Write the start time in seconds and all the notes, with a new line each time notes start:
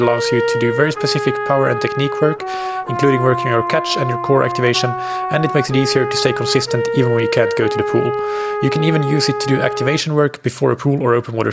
0.00 A#4
0.95 G#4
2.39 F#4
2.86 F4
4.73 F#4
5.70 G#4
6.66 A#4
7.61 G#4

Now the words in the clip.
allows you to do very specific power and technique work, including working your catch and your core activation, and it makes it easier to stay consistent even when you can't go to the pool. You can even use it to do activation work before a pool or open water